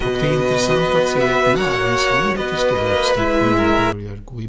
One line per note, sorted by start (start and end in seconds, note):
0.00 0.79 B2
0.00 3.14 F#4
0.00 1.57 B4
0.00 1.18 D#5
0.79 1.56 B3
1.19 1.55 E5
1.55 2.35 A#3
1.55 2.37 C#5
1.55 2.34 F#5
2.36 2.75 B3
2.36 3.55 B4
2.36 3.15 D#5
2.76 3.15 A#3
3.15 3.92 G#3
3.15 3.92 E4
3.15 3.92 E5
3.56 3.92 A#4